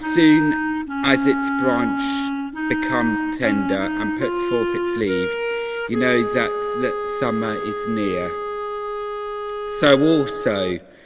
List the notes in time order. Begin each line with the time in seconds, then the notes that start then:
0.00 D#4
0.86 C#4
2.53 D#4
3.38 C#4
3.78 D#4
4.18 F4
5.05 A#4
5.91 G#4